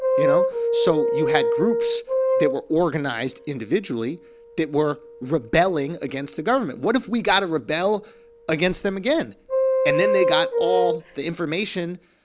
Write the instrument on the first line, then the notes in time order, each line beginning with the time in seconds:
horn
0.00 C5
0.52 A#4
2.07 C5
2.58 A#4
9.49 C5
10.52 A#4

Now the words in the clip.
You know, so you had groups that were organized individually that were rebelling against the government. What if we got to rebel against them again? And then they got all the information